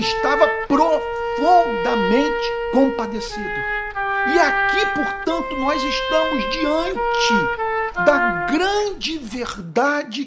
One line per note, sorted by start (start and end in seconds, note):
0.00 0.66 A4
0.69 3.29 A#4
3.29 3.94 G#4
3.94 5.26 G4
5.29 6.94 C5
6.95 7.57 A#4
7.57 7.90 A4
7.95 8.60 F4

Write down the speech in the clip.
estava profundamente compadecido. E aqui, portanto, nós estamos diante da grande verdade